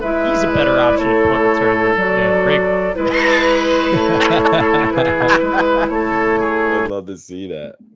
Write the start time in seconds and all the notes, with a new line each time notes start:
0.00 G#3 E4 B4 E5
0.52 D5
0.96 A3 A4 C#5
1.95 F#3 F#4 D5
2.94 G#3 E4 B4
3.93 A3 C#5
4.43 A4
4.91 E3 G#4 B4
5.38 G#3 B4
5.89 A3 A4 C#5
6.39 G#4